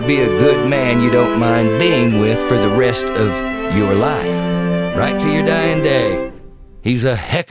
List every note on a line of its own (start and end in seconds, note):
0.00 0.72 D3
0.00 0.72 F#4
0.00 0.71 A4
0.00 0.70 D5
0.71 1.40 G#3
0.71 2.11 E4
0.71 1.44 B4
0.71 1.40 E5
1.40 2.10 A3
1.40 2.10 A4
1.40 2.10 C5
2.10 2.82 B3
2.10 2.81 D4
2.10 3.50 G4
2.10 2.80 D5
2.81 3.51 C4
2.81 4.91 C4
2.81 4.20 E5
3.51 4.20 A3
3.51 4.92 A4
4.20 4.90 F3
4.20 5.60 D5
4.91 5.60 G3
4.91 5.60 B3
4.91 6.32 G4
5.60 6.29 C3
5.60 6.30 E4
5.60 6.30 C5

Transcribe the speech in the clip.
be a good man you don't mind being with for the rest of your life. Right to your dying day. He's a heck